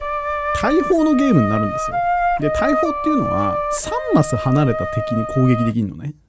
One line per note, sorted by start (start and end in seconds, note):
0.00 0.94 D5
0.96 1.91 D#5
1.91 2.39 F5
2.41 2.84 D#5
2.84 3.79 D5
3.81 5.72 D#5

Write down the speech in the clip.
大砲のゲームになるんですよ で大砲っていうのは3マス離れた敵に攻撃できるのね。